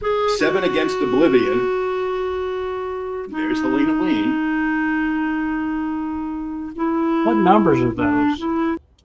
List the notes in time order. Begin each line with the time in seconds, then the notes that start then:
0.01 G#4
0.38 F#4
3.30 D#4
6.75 E4
7.95 D4
8.37 E4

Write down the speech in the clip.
Seven Against Oblivion. There's Helena Wayne. What numbers are those?